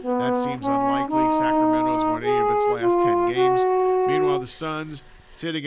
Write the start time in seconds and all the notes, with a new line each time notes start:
0.00 B3
0.58 C#4
1.07 D#4
2.21 G#4
2.76 F4
3.32 F#4